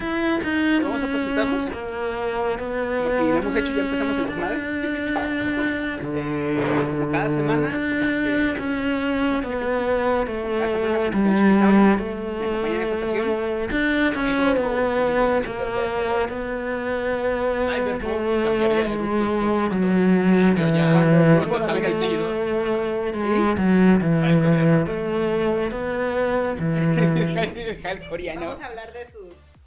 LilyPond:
\new Staff \with { instrumentName = "cello" } { \time 4/4 \tempo 4 = 70 e'8 dis'8 cis'4 ais4 b4 | cis'4 d'2 d4~ | d4 d'4 cis'4 b4 | a4 g4 a2 |
d'8 cis'8 b4 ais4 b4~ | b4 a4 gis4 fis4 | e4 a2 gis8 fis8 | e4 a4 b4 e4 | }